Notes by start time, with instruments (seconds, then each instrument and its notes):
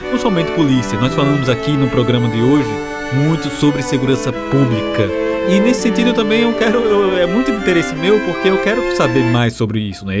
0.00 cello B3, viola D4, violin F#4 D5
0.33 cello A3
0.70 cello G3, violin B4 E5
1.04 cello E3, violin G4
1.42 cello A3, viola C#4, violin A4
2.15 cello D3, viola D4, violin F#5
2.87 cello D4
3.26 cello C#4
3.62 cello B3, violin B4
3.97 cello A3
4.32 cello G#3, viola E4, violin E5
4.71 violin D5
5.06 cello A3, violin A4 C5
5.42 cello G3
5.78 cello F#3, viola D4, violin D5
6.15 cello D3
6.49 cello A3, violin G4
6.86 cello B3
7.20 cello C4, viola C4, violin E5
7.58 cello D4, violin F5
7.93 cello E4, violin C5 G5
8.31 viola G4
8.65 cello F4, viola F4, violin A5
9.02 viola E4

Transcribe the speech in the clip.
Não somente polícia, nós falamos aqui no programa de hoje muito sobre segurança pública. E nesse sentido também eu quero, eu, é muito interesse meu porque eu quero saber mais sobre isso, né?